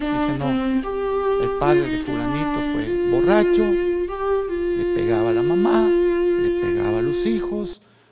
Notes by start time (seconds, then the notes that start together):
0.00 D4
0.41 C4
0.83 G4
1.64 F4
1.83 D#4
2.06 D4
2.86 F4
4.08 G4
4.48 F4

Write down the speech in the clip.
Me dice, no, el padre de fulanito fue borracho, le pegaba a la mamá, le pegaba a los hijos,